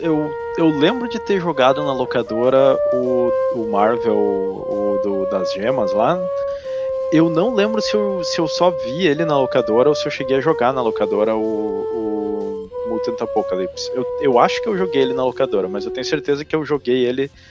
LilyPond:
\new Staff \with { instrumentName = "horn" } { \time 4/4 \tempo 4 = 118 ais'2. c''4 | ais'8 dis''8 d''4 c''4 ais'4~ | ais'4 c''4 cis''4 c''4 | cis''4 c''2.~ |
c''2 d''2 | c''8 ais'8 a'2.~ | a'4 b'4 cis''4 b'4~ | b'4 ais'4 fis'2 | }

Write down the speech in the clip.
Eu, eu lembro de ter jogado na locadora o, o Marvel, o do, das gemas lá. Eu não lembro se eu, se eu só vi ele na locadora ou se eu cheguei a jogar na locadora o, o Mutant Apocalypse. Eu, eu acho que eu joguei ele na locadora, mas eu tenho certeza que eu joguei ele